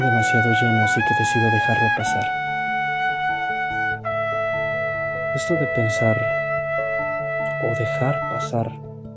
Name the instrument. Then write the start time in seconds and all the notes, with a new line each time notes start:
trumpet
0.00 F#5
0.98 G#5
1.99 F#5
4.04 E5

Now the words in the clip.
demasiado lleno, así que decido dejarlo pasar. Esto de pensar o dejar pasar